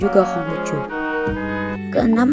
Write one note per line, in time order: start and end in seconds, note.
0.00 0.45 F#3
0.00 0.44 A#3
0.00 0.88 C#4
0.00 0.43 F#4
0.44 0.89 F3
0.44 0.86 G#3
0.44 0.88 G#4
0.86 1.34 D#3
0.86 1.75 D#4
0.86 1.32 F#4
0.86 1.32 A#4
1.33 1.76 G#3
1.33 1.76 G#4
1.33 1.76 B4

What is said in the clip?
juga Konghucu. Keenam